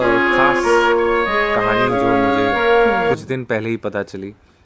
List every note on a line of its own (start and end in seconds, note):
0.00 0.29 C#4
0.00 1.27 F4
0.00 0.62 G#4
0.00 1.24 C#5
0.29 0.61 C4
0.62 1.26 A#3
0.62 0.94 A#4
0.97 1.59 C#5
1.24 1.88 G#3
1.24 2.52 G#4
1.24 1.87 D#5
1.59 1.90 C5
1.88 2.51 C#4
1.88 3.14 C#5
1.88 3.14 F5
2.52 3.14 A#3
2.52 3.14 A#4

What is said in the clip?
ख़ास कहानी जो मुझे कुछ दिन पहले ही पता चली